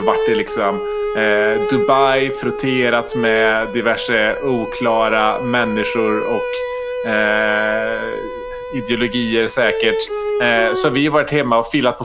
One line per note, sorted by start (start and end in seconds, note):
0.00 0.46 A4
0.46 3.09 G#4
3.09 3.57 A4
3.59 9.58 B4
9.58 10.06 A4
10.07 10.54 G#4
10.54 11.02 F#4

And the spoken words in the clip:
varit i liksom, eh, Dubai, frotterat med diverse oklara människor och eh, ideologier säkert. Eh, så vi har varit hemma och filat på